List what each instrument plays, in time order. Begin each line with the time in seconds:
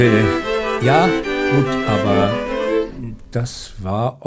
0.00 cello C4, viola E4, violin G4 E5
0.20 cello B3
0.42 cello A3, viola A4, violin C5
0.60 viola G4, violin B4
0.80 cello D4, viola F#4, violin A4 F#5
1.03 cello C4, viola E4
1.23 cello B3, viola D4, violin G4 G5
1.64 cello C4, viola C4, violin E5
1.83 cello A3, violin C5
2.04 cello F#3, violin A4 D5
2.25 cello G#3, viola B3, violin B4
2.46 cello A3, viola C4, violin C5
2.58 viola D4
2.67 viola E4, violin A4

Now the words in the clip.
äh, ja, gut, aber das war